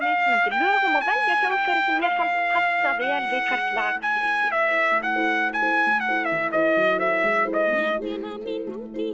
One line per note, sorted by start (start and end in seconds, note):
0.00 0.50 F5
0.50 1.00 G5
1.00 1.50 G#5
1.50 2.00 G5
2.01 3.00 F5
3.00 4.00 F#5
4.01 4.51 G#5
4.51 5.01 E5
5.02 5.52 F#5
5.53 6.00 G#5
6.00 6.25 F#5
6.25 6.50 E5
6.51 6.99 D#5
6.99 7.49 E5
7.52 8.03 D#5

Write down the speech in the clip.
mismunandi lögum og velja hljóðfæri sem mér fannst passa vel við hvert lag fyrir sig Медленно минуты